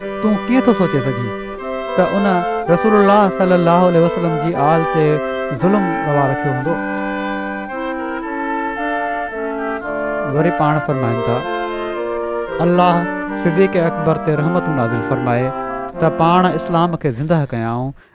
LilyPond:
<<
  \new Staff \with { instrumentName = "flute" } { \time 4/4 \tempo 4 = 113 d''2. e''4 | f''4 g''4 e''2 | f''8 g''4 e''4 g''4 fis''8~ | fis''8 g''2. a''8~ |
a''8 f''4 e''4 d''4 f''8~ | f''8 e''4 f''8 dis''8 d''4 c''8~ | c''8 d''8 ais'2 a'4 | g'2 f'2 | }
  \new Staff \with { instrumentName = "oboe" } { \time 4/4 b'2. c''4~ | c''4 d''4 c''2~ | c''8 d''4 c''4 a'4.~ | a'8 b'2 c''8 ais'8 a'8~ |
a'2 g'8 f'4 a'8 | f'8 c''2~ c''8 ais'4 | a'4 g'4 d'8 e'8 f'4~ | f'4 e'4 c'2 | }
  \new Staff \with { instrumentName = "clarinet" } { \time 4/4 g'1 | a'4 g'2~ g'8 a'8~ | a'8 g'2 e'4 d'8~ | d'2~ d'8 e'4.~ |
e'8 d'4 cis'4 a4 d'8~ | d'8 g'4 f'2 g'8 | d'2 ais4 c'4 | d'4 c'8 ais8 a2 | }
  \new Staff \with { instrumentName = "bassoon" } { \time 4/4 g2. c'8 b8 | a4 b4 c'4. b8 | a8 b4 c'4 cis'4 d'8~ | d'8 g2 c'4 cis'8~ |
cis'8 d'4 a4 d4 d'8~ | d'8 c'8 ais8 a4 ais4 e8 | fis4 g2 f4 | ais,4 c4 f2 | }
>>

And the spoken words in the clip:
तूं कीअं थो सोचे सघीं त उन रसूल अलाह वसलम जी आल ते ज़ुल्म रवा रखियो हूंदो वरी पाण फ़र्माइनि था अलाह सिद्दी के अकबर ते रहमतूं नाज़ फ़र्माए त पाण इस्लाम खे ज़िंदह कयाऊं